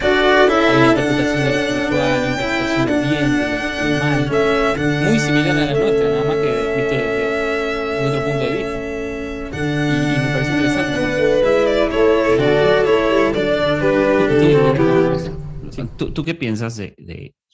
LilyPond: <<
  \new Staff \with { instrumentName = "violin" } { \time 4/4 \tempo 4 = 126 d''4 e''4 fis''2 | g''2 fis''2~ | fis''4 e''4 fis''2 | e''1~ |
e''1 | fis''1 | e''8 d''8 cis''4 d''4 cis''4 | d''4 b'4 a'4 g'4 | }
  \new Staff \with { instrumentName = "violin" } { \time 4/4 a'1 | b'4 a'2.~ | a'1~ | a'1~ |
a'1~ | a'2. b'4~ | b'4 a'2.~ | a'4 g'4. fis'8 e'4 | }
  \new Staff \with { instrumentName = "cello" } { \time 4/4 fis'4 e'4 d'2~ | d'4 e'4 d'2~ | d'4 cis'4 d'2 | cis'1~ |
cis'1 | d'1 | e'2 fis'4 e'4 | d'2~ d'8 c'8 b4 | }
  \new Staff \with { instrumentName = "tuba" } { \time 4/4 d'4 cis'4 d'4 cis'4 | b4 cis'4 d'2 | d4 a4 d2 | a1~ |
a1 | d2 d'8 cis'8 b8 a8 | gis4 a4 d8 fis8 a8 g8 | fis8 d8 g4 d4 e4 | }
>>